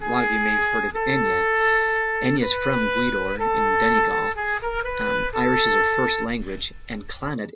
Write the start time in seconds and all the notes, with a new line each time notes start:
0.00 G#4
0.93 A4
2.41 B4
3.39 A4
4.35 G#4
4.62 A#4
4.84 B4
5.32 A4